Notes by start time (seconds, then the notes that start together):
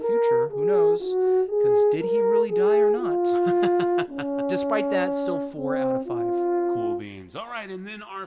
0.00 A#4
0.50 G#4
1.00 F#4
1.48 G#4
2.00 A#4
2.48 G#4
2.97 F4
4.08 C#4
5.56 C4
6.05 F4